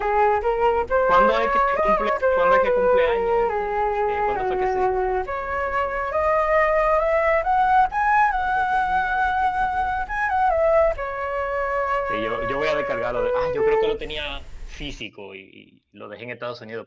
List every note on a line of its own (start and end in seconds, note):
0.00 0.41 G#4
0.42 0.86 A#4
0.89 1.32 C5
1.32 1.75 C#5
1.75 1.97 D#5
1.97 2.19 C#5
2.21 2.64 C5
2.64 3.06 B4
3.06 3.49 A#4
3.49 4.35 G#4
4.35 5.23 F#4
5.26 6.12 C#5
6.12 6.99 D#5
6.99 7.42 E5
7.43 7.87 F#5
7.91 8.31 G#5
8.31 10.06 F#5
10.08 10.29 G#5
10.29 10.49 F#5
10.49 10.93 E5
10.96 13.13 C#5
13.13 13.55 B4
13.55 13.99 A4